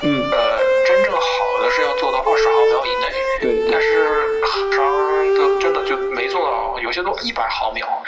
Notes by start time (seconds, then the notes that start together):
0.00 D5
0.56 C5
1.09 B4
2.24 A4
2.81 B4
3.11 C5
3.40 A4
4.52 G4